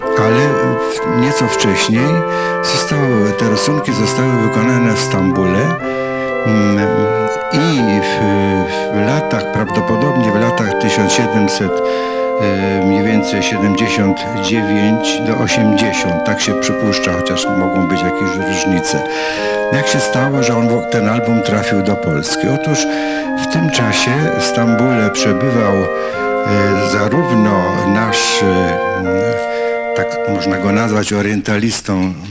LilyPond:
<<
  \new Staff \with { instrumentName = "trumpet" } { \time 4/4 \tempo 4 = 62 a'4 c''4 d''2 | c''4. d''8 e''4 fis''4 | g''2 a''4 g''4 | f''2. g''4~ |
g''4 dis''4 f''4 g''4 | gis''8 g''8 f''2 g''4 | gis''4 g''8 f''8 dis''4 f''4 | a''4 g''4 f''2 | }
  \new Staff \with { instrumentName = "horn" } { \time 4/4 e'4 a'4 c''4 b'4 | g'2 c''2 | ais'2 c''4 ais'4 | c''4 ais'2. |
d''4 c''4. ais'4. | c''4 d''2 dis''4~ | dis''4 d''4 c''2~ | c''4 ais'8 c''8 d''2 | }
  \new Staff \with { instrumentName = "trombone" } { \time 4/4 c'4 e'4 a'4 g'8 f'8 | e'4. f'8 g'4 a'4 | d'4 dis'4 f'4 d'4 | c'4 d'8 dis'8 f'8 d'8 dis'4 |
d'4 g'4 f'4 dis'8 d'16 dis'16~ | dis'4 ais'2. | dis'8 f'8 g'2 c'4 | f'2 ais'2 | }
  \new Staff \with { instrumentName = "tuba" } { \time 4/4 a4. g8 f4 g4 | c2 c'8 b8 a4 | g2 f4 g4 | a4 ais8 c'8 d'8 ais8 dis'8 d'8 |
c'8 b8 c'4 d'4 dis'4 | gis4 ais2 dis'8 d'8 | c'4 b4 c'8 ais8 gis8 g8 | f4 ais2. | }
>>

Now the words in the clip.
Ale nieco wcześniej te rysunki zostały wykonane w Stambule mm, i w, w latach, prawdopodobnie w latach 1700 y, mniej więcej 79 do 80, tak się przypuszcza, chociaż mogą być jakieś różnice. Jak się stało, że on, ten album trafił do Polski? Otóż w tym czasie w Stambule przebywał zarówno nasz, y, mm, tak można go nazwać orientalistą,